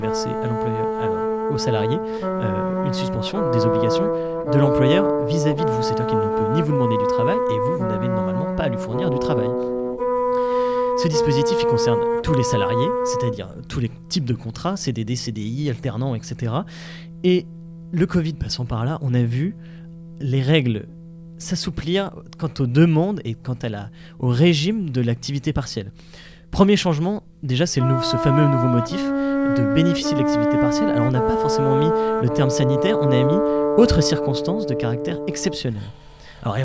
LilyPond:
\new Staff \with { instrumentName = "bassoon" } { \time 4/4 \tempo 4 = 54 a2 fis4 e4 | d4 a4 b4 fis4 | b,4 b4 ais4 b4 | e1~ |
e1~ | e1~ | e4 e'4 cis'4 d'4 | a4 d2. | }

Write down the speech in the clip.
versée à l'employeur, au salarié, euh, une suspension des obligations de l'employeur vis-à-vis de vous. C'est-à-dire qu'il ne peut ni vous demander du travail, et vous, vous n'avez normalement pas à lui fournir du travail. Ce dispositif, il concerne tous les salariés, c'est-à-dire tous les types de contrats, CDD, CDI, alternants, etc. Et le Covid passant par là, on a vu les règles s'assouplir quant aux demandes et quant à la, au régime de l'activité partielle. Premier changement, déjà, c'est ce fameux nouveau motif de bénéficier de l'activité partielle. Alors, on n'a pas forcément mis le terme sanitaire, on a mis autres circonstances de caractère exceptionnel. Alors, il